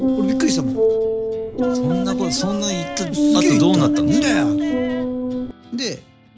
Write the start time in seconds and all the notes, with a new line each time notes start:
0.00 C4
0.74 A3
1.57 B3
2.35 C#4
3.14 D4
4.70 B3